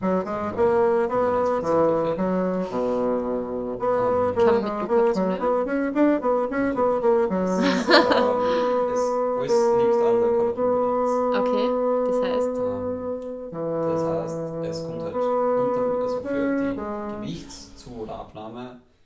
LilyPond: \new Staff \with { instrumentName = "bassoon" } { \time 4/4 \tempo 4 = 111 fis8 gis8 ais4 b4 e4 | fis4 b,2 b4 | ais8 gis8 ais8 fis8 b8 cis'8 d'8 b8 | cis'8 b8 ais8 fis4 b4.~ |
b4. ais2 b8~ | b1~ | b4 e2. | b2 cis'4 gis4 | }